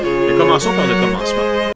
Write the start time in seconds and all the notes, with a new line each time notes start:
0.00 C#3 F4 G#4 C#5
0.59 F#3 A#4 C#5 F#5
1.16 G#3 G#4 C5 D#5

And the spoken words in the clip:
Mais commençons par le commencement.